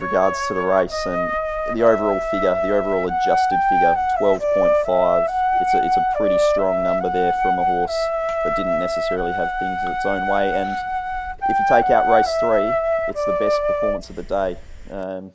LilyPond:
\new Staff \with { instrumentName = "flute" } { \time 4/4 \tempo 4 = 137 cis''2 dis''2 | e''2. fis''4 | g''4 fis''8 e''8 d''4 e''4 | fis''2 d''4 e''4 |
fis''2 e''2~ | e''4 fis''2.~ | fis''2 g''4 fis''4 | e''2 d''2 | }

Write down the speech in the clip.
regards to the race and the overall figure, the overall adjusted figure, 12.5. It's a, it's a pretty strong number there from a horse that didn't necessarily have things its own way. And if you take out race three, it's the best performance of the day. Um,